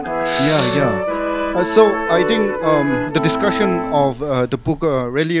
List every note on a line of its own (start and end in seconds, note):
0.00 0.55 E3
0.00 0.51 B3
0.00 0.53 G#4
0.00 0.53 E5
0.53 1.06 F#3
0.53 1.05 F#4
0.53 1.06 A4
0.53 1.55 D5
1.05 1.55 G#3
1.05 2.07 E4
1.05 1.56 B4
1.55 2.06 A3
1.55 2.58 A4
1.55 2.06 C#5
2.06 2.59 D3
2.06 2.58 F#4
2.06 3.08 B4
2.58 3.11 E3
2.58 2.84 E4
2.58 3.11 G#4
2.85 3.11 D4
3.09 4.13 A2
3.09 4.14 C4
3.09 4.17 E4
3.09 4.11 A4